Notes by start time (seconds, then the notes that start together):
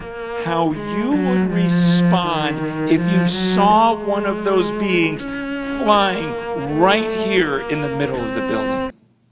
0.00 A#3
0.74 G#3
1.13 F#3
1.49 F3
2.22 D#3
2.96 F3
3.32 F#3
3.72 G#3
5.19 C#4
5.95 A#3
6.68 A3
7.40 A#3
8.18 C4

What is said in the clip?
how you would respond if you saw one of those beings flying right here in the middle of the building.